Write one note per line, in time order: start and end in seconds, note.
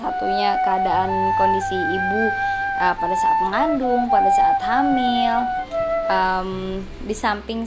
0.00 1.07 F#5
1.07 1.60 A5
1.60 2.95 G5
2.96 3.50 A5
3.51 3.78 E5
3.79 4.06 F#5
4.07 4.58 G5
4.58 5.66 F#5
5.70 6.24 E5